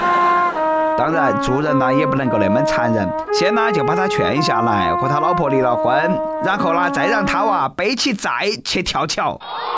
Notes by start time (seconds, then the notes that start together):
0.00 F4
0.54 D#4
1.10 C#4
1.66 C4
2.20 D#4
3.27 G#4
4.35 F4
5.43 D#4
6.54 C#4